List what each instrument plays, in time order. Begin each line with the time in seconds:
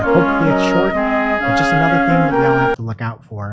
0.00 bassoon A#3, clarinet C#4, oboe F4, flute C#5
0.25 bassoon G#3
0.44 bassoon F#3, oboe A#4, flute D#5
0.91 bassoon G#3, clarinet C4, oboe G#4
1.38 bassoon C#3, clarinet C#4, flute F5
1.85 bassoon C#4
2.07 bassoon C4
2.30 bassoon A#3, oboe A#4, flute G5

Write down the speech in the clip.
And hopefully it's short, but just another thing that we all have to look out for.